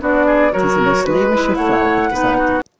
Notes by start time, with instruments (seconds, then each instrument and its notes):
0.00 bassoon B3, clarinet D4, oboe F#4, flute D5
0.26 oboe G#4
0.51 bassoon F#3, clarinet F#4, oboe A#4, flute C#5
1.04 bassoon G#3, oboe B4, flute B4
1.33 clarinet E4
1.55 bassoon A3, oboe C#5, flute F#5
2.10 bassoon B3, clarinet D#4, oboe B4
2.37 oboe F#4